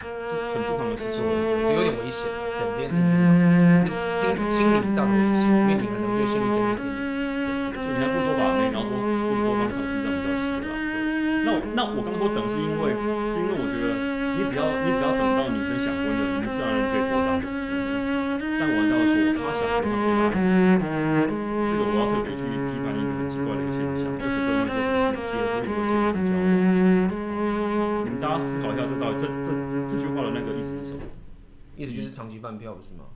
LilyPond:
\new Staff \with { instrumentName = "cello" } { \time 4/4 \tempo 4 = 62 ais4 a4 ais4 f4 | ais8 gis8 g4 gis4 cis'4 | c'4 gis4 cis'4 dis'4 | gis2 cis'4 c'4 |
cis'4 c'4 cis'4 dis'4 | ais8 gis8 fis8 dis8 gis4 cis4~ | cis4 cis'8 c'8 ais8 gis8 fis4 | gis4 cis2. | }